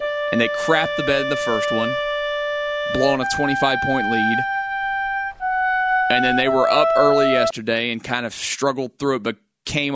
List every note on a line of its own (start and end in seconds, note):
0.00 3.18 D5
3.19 5.34 G5
5.39 6.43 F#5
6.43 7.50 E5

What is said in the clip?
And they crapped the bed in the first one, blowing a 25 point lead. And then they were up early yesterday and kind of struggled through it, but came